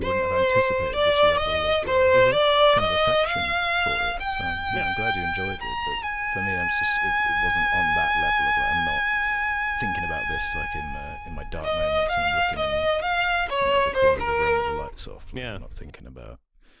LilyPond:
\new Staff \with { instrumentName = "violin" } { \time 4/4 \tempo 4 = 129 c''2 d''4 dis''4 | c''4 d''4 dis''4 f''4~ | f''4 g''2. | ais''4 gis''2.~ |
gis''1~ | gis''1~ | gis''4 dis''4 f''4 dis''4 | f''4 cis''4 c''8 ais'4. | }